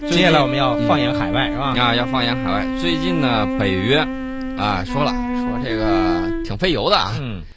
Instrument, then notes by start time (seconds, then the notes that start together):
viola
0.00 D4
1.61 C4
4.86 B3
5.68 E4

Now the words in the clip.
接下来我们要放眼海外，是吧？啊，要放眼海外。最近呢，北约啊说了，说这个挺费油的啊。嗯。